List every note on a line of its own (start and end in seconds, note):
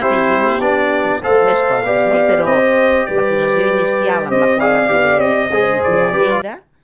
0.00 0.60 C4
0.00 0.60 E4
0.00 1.22 G4
0.00 0.60 C5
0.60 1.21 B3
0.60 1.21 D4
0.60 1.21 D5
1.22 1.83 A3
1.22 1.83 A4
1.22 1.84 C5
1.22 2.45 F5
1.83 2.44 B3
1.83 4.59 G4
1.83 2.45 D5
2.45 3.07 C4
2.45 3.06 C5
2.45 3.06 D#5
3.06 4.30 G3
3.06 4.29 B4
3.06 4.28 D5
4.29 4.91 C4
4.29 4.58 C5
4.29 4.60 D#5
4.58 4.87 G#4
4.58 5.49 D5
4.58 5.20 F5
4.87 5.19 B3
4.87 5.49 G4
5.19 5.50 C4
5.19 5.81 D#5
5.50 5.80 G#3
5.50 6.13 G#4
5.50 6.12 C5
5.83 6.12 F3
5.83 6.42 D5
6.12 6.42 G3
6.12 6.28 G4
6.12 6.42 B4
6.29 6.42 F4